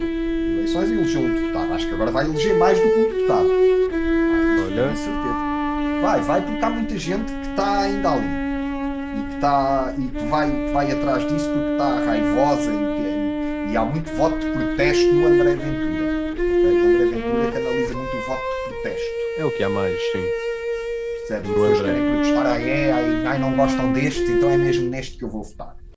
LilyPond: \new Staff \with { instrumentName = "viola" } { \time 4/4 \tempo 4 = 77 e'2. a'4 | fis'4 e'4 d'2~ | d'4 cis'2.~ | cis'4 d'2.~ |
d'2 dis'4 f'4 | dis'4 f'4 ais8 ais'8 c''4 | ais'2.~ ais'8 gis'8 | d'4 dis'4 c'4 f'4 | }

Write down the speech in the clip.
eleições elegeu um deputado. Acho que agora vai eleger mais do que um deputado. Ah, isso Olha. tenho certeza. Vai, vai porque há muita gente que está ainda ali e que, está e que, vai, que vai atrás disso porque está raivosa e, que, e, e, há muito voto de protesto no André Ventura. Okay? O André Ventura canaliza muito o voto de protesto. É o que há mais, sim. Percebes? As pessoas querem protestar, ah, é, ai, ai, não gostam deste, então é mesmo neste que eu vou votar.